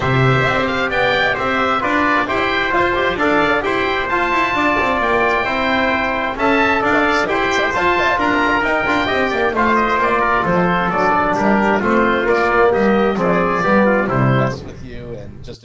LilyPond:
<<
  \new Staff \with { instrumentName = "oboe" } { \time 4/4 \tempo 4 = 132 e''4. f''8 g''4 e''4 | d''4 g''4 c''4 f''4 | g''4 a''2 g''4~ | g''2 a''4 f''4 |
g''4 a''4 ais''4 g''4~ | g''4 f''8 dis''8 d''4 c''4 | d''4 ais'4 c''4 d''4 | dis''4 d''2 c''4 | }
  \new Staff \with { instrumentName = "trumpet" } { \time 4/4 c''2 d''4 c''4 | b'4 c''2 d''4 | c''2 d''2 | c''2 e''4 d''4 |
c''2 ais'2 | dis''8 d''8 c''4. ais'8 a'4~ | a'4 g'4 f'2 | g'4 gis'4 g'8 f'8 e'4 | }
  \new Staff \with { instrumentName = "trombone" } { \time 4/4 g'1 | f'4 g'4 f'8 g'8 a'4 | g'4 f'2. | e'2 a'2 |
g'4 f'2 dis'8 f'8 | g'4 f'2. | d'2 c'4 ais4~ | ais4 c'4 b4 g4 | }
  \new Staff \with { instrumentName = "double bass" } { \time 4/4 c4 c'4 b4 c'4 | d'4 e'4 f'4 d'4 | e'4 f'8 e'8 d'8 c'8 ais4 | c'2 cis'4 d'4 |
e'4 f'4 d'4 dis'8 d'8 | c'8 ais8 a4 ais4 f4 | fis4 g4 a4 ais4 | g4 f4 g4 c4 | }
>>